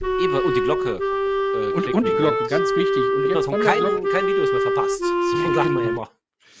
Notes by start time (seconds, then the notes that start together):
0.01 F#4
0.97 G4
2.00 A4
2.50 G4
3.50 G#4
4.01 G4
4.99 F4